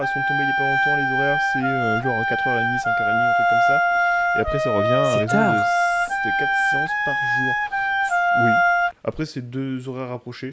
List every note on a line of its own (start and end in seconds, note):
0.00 1.61 G5
1.61 2.02 F5
2.02 2.83 G5
2.83 4.43 F5
4.43 5.24 D#5
5.27 6.08 F5
6.08 6.87 G5
6.87 7.68 G#5
7.70 8.09 G5
8.09 8.90 F5